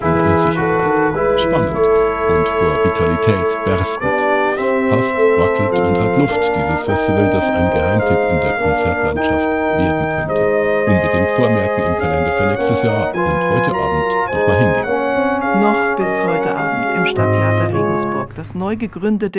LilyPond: <<
  \new Staff \with { instrumentName = "trumpet" } { \time 4/4 \tempo 4 = 105 b'2. cis''4~ | cis''2. d''4 | e''2 f''2 | g''2 f''2 |
g''2 dis''2~ | dis''4 f''4 fis''4 gis''4 | ais''4 gis''4 fis''4 f''4 | dis''8 f''16 fis''16 f''4 dis''4 cis''4 | }
  \new Staff \with { instrumentName = "horn" } { \time 4/4 gis'4 a'4 b'4 a'4~ | a'2. g'4~ | g'4 a'2 ais'4~ | ais'4 c''2 ais'4~ |
ais'2 c''2~ | c''4 cis''2 b'4 | ais'4 c''4 cis''4 gis'4 | ais'4 gis'8 fis'4 f'4. | }
  \new Staff \with { instrumentName = "trombone" } { \time 4/4 e'4 fis'4 e'2~ | e'2. d'4 | c'2. d'4 | dis'2. d'4 |
dis'2. gis'4~ | gis'2 cis'8 dis'8 f'4~ | f'4 dis'4 cis'2~ | cis'2 c'4 gis4 | }
  \new Staff \with { instrumentName = "tuba" } { \time 4/4 e4. dis8 gis8 e8 a4~ | a2. b4 | c'4 a4 f4 ais4 | dis'8 d'8 c'8 ais8 gis4 ais4 |
dis'4 dis4 gis2~ | gis4 cis'4 ais4 f4 | fis4 gis4 ais8 c'8 cis'4 | fis4 gis4 gis,4 cis4 | }
>>